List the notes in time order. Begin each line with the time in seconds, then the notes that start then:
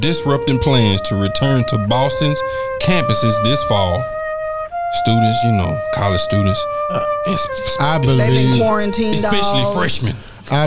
0.00 A#4
0.92 D#5
1.89 C5
2.80 D5
3.74 D#5
4.70 F5
5.63 D#5
6.56 D5
7.48 C5
7.93 A#4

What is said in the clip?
disrupting plans to return to Boston's campuses this fall. Students, you know, college students, and s- I They've been quarantined, especially dogs. freshmen. I